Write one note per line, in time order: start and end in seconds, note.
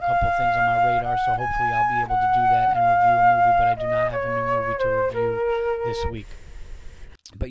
0.00 1.02 F5
1.03 1.37 F#5
1.38 2.06 G#5
2.07 2.74 F#5
2.74 3.76 F5
3.76 4.10 D#5
4.11 4.78 C#5
4.78 5.12 C5
5.13 6.15 A#4